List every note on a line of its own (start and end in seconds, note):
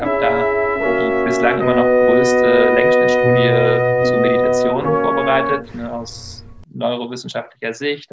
0.00 0.82 C#4
0.00 0.80 E4
0.00 0.82 G#4
0.00 1.59 E5
0.82 1.63 A#3
0.82 1.60 C#4
0.82 5.62 F#4
1.59 4.80 B3
1.59 3.23 B3
1.59 4.79 D#5
3.23 4.02 B2
4.02 4.82 B3
4.83 5.63 A#3
4.83 5.62 C#4
4.83 5.64 C#5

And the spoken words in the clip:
habe da die bislang immer noch größte Längsschnittstudie zu Meditation vorbereitet, ne, aus neurowissenschaftlicher Sicht.